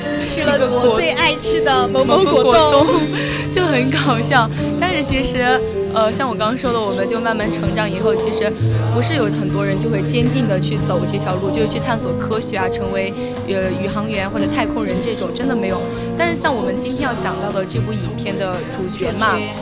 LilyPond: \new Staff \with { instrumentName = "tuba" } { \time 4/4 \tempo 4 = 105 d'8 cis'8 b4. a8 g4 | a4 d2. | d'8 cis'8 b8 a8 g4 fis4 | b4 e4 a4 a,4 |
d1 | d'8 cis'8 b4 ais4 b4 | cis'4 d'4 b4 ais4~ | ais4 b4 fis4 b,4 | }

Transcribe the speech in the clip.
吃了我最爱吃的某某果冻，就很搞笑。但是其实，呃，像我刚刚说的，我们就慢慢成长以后，其实不是有很多人就会坚定的去走这条路，就是去探索科学啊，成为呃宇航员或者太空人这种，真的没有。但是像我们今天要讲到的这部影片的主角嘛，